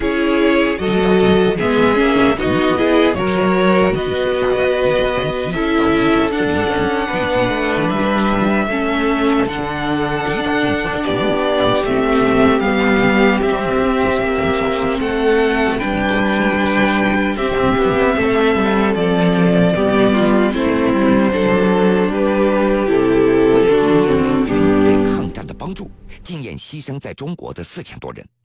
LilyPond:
<<
  \new Staff \with { instrumentName = "violin" } { \time 4/4 \tempo 4 = 76 cis''4 dis''4 e''4 dis''4 | cis''4 dis''2 e''4 | fis''2 e''2 | fis''2 d''4 e''4 |
f''4 e''2 fis''4 | g''2 e''2 | d''2 c''2 | b'4 a'2 g'4 | }
  \new Staff \with { instrumentName = "violin" } { \time 4/4 gis'4 a'4 gis'4 fis'8 gis'8 | ais'4 b'2 a'4~ | a'4 b'2 a'4~ | a'2 g'2~ |
g'2. a'4 | b'2 g'4 a'4~ | a'4 g'8 f'8 e'4 a'4 | g'2 fis'4 d'4 | }
  \new Staff \with { instrumentName = "viola" } { \time 4/4 e'4 fis'4 b8 cis'8 dis'8 e'8 | fis'2. e'4 | d'2. cis'4 | d'2. c'4 |
b4 c'2. | d'2 c'2~ | c'4 b4 c'4 d'4~ | d'4 e'4 d'8 c'8 b4 | }
  \new Staff \with { instrumentName = "cello" } { \time 4/4 cis'4 fis4 gis8 ais8 b4 | fis4 b2 cis'4 | d'8 cis'8 b8 a8 g4 a4 | d4 d'4 b4 a4 |
g4 c'4 ais4 a4 | g2 c'8 b8 a8 g8 | f4 g4 a8 g8 fis4 | g4 c4 d4 g,4 | }
>>